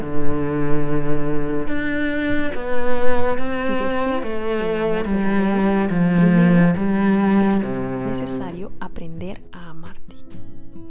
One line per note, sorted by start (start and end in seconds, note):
0.00 1.67 D3
1.67 2.52 D4
2.54 3.38 B3
3.38 4.22 C4
4.22 5.04 A3
5.04 5.89 G3
5.90 6.74 F3
6.76 7.61 G3
7.62 8.47 C3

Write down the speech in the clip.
Si deseas el amor verdadero, primero es necesario aprender a amarte.